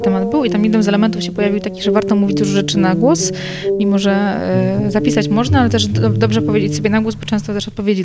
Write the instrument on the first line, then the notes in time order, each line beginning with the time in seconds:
tuba
0.00 A#3
0.44 F3
1.38 F#3
1.83 G3
2.26 D3
2.73 E3
3.18 F#3
3.62 G3
4.07 F#3
4.52 B2
4.77 C#3
4.97 D3
5.46 G2
5.92 A2
6.35 D3